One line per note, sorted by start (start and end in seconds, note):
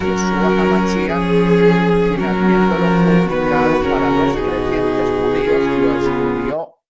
0.00 1.08 F#3
0.00 3.28 C#4
0.00 1.09 F#4
0.00 1.08 A#4
1.08 2.17 F3
1.08 2.17 G#4
2.17 2.73 F#3
2.17 5.45 F#4
2.17 3.28 A#4
2.73 3.27 F3
3.28 3.82 D#3
3.28 3.82 B3
3.28 3.82 B4
3.82 4.38 C#3
3.82 4.34 C#4
3.82 4.36 A#4
4.34 5.45 B2
4.34 5.43 D#4
4.34 6.53 G#4
5.45 6.53 C#3
5.45 6.02 C#4
5.45 6.53 F4
6.02 6.53 B3